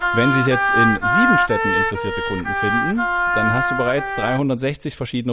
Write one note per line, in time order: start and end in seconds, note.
0.00 0.49 F4
0.49 0.98 G4
1.01 1.48 F4
1.48 1.93 A4
1.93 2.42 A#4
2.44 2.93 G4
2.96 3.95 F4
3.95 4.39 G4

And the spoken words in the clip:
Wenn sich jetzt in sieben Städten interessierte Kunden finden, dann hast du bereits 360 verschiedene